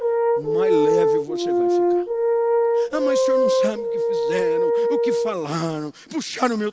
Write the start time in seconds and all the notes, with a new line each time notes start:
0.00 A#4
0.43 A4
1.27 F4
2.06 A#4
2.91 C5
3.74 A#4